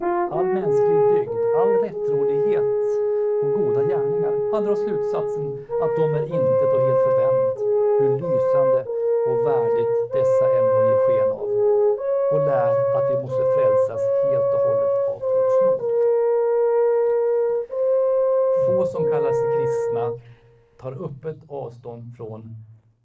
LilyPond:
\new Staff \with { instrumentName = "horn" } { \time 4/4 \tempo 4 = 95 f'8 fis'8 gis'4 ais'4 gis'4~ | gis'1~ | gis'4 ais'4 c''2 | gis'4 c''4 ais'2 |
c''2 gis'4 cis''4~ | cis''4 c''4 cis''2 | c''4 ais'2. | c''2 ais'2 | }